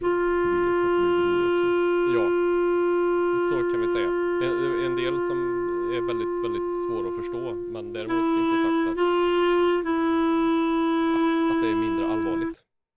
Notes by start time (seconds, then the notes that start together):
0.01 F4
8.06 E4
8.96 F4
9.83 E4